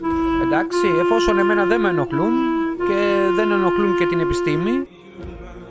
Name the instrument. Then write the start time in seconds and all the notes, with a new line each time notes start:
clarinet
0.00 E4
0.68 F4
2.07 E4
2.76 F4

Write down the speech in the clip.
εντάξει εφόσον εμένα δεν με ενοχλούν και δεν ενοχλούν και την επιστήμη